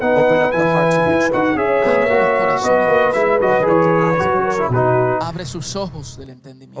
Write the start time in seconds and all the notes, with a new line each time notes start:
0.00 B3 D#4 B4 F#5
0.51 E3 E4 G#5
1.05 E4
1.31 D#4 F#4 F#5
1.55 C#4 G#4 C#5 E5
1.84 B3
2.08 A#3 F#4
2.60 B3 B4 D#5
2.87 A#3
3.12 G#3 E4 E5
3.40 F#3 F#4 D#5
3.62 E3 G#4 C#5
4.18 F#3 F#4
4.43 A#4
4.57 E4
4.68 B2 F#4 B4
4.74 D#4